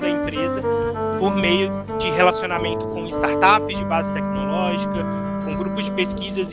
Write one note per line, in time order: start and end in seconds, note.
0.00 0.30 D4
0.34 0.62 C4
0.62 0.93 A#3
0.93 1.21 A3
1.21 1.83 G3
1.87 2.48 A3
2.48 3.09 A2
3.09 3.71 D3
3.71 6.49 G3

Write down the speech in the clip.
da empresa por meio de relacionamento com startups de base tecnológica, com grupos de pesquisas